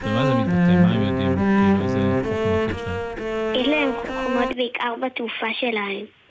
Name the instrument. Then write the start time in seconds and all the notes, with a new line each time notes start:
cello
0.01 C4
0.46 F3
0.91 C3
1.36 G3
1.79 C3
2.24 A3
2.71 A#3
3.18 A3
3.59 A#3
4.08 C4